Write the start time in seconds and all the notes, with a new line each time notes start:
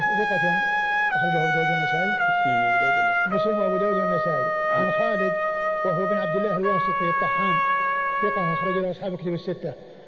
0.00 G#5
1.11 F#5
2.19 F5
3.31 D#5
6.62 C#5